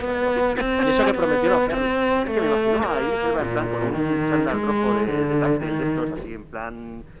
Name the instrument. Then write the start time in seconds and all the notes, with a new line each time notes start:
cello
0.00 B3
0.58 C4
1.14 B3
1.70 C4
2.26 A3
2.83 A#3
3.39 A#2
3.92 D#3
4.51 G#3
5.07 D3
5.60 D#3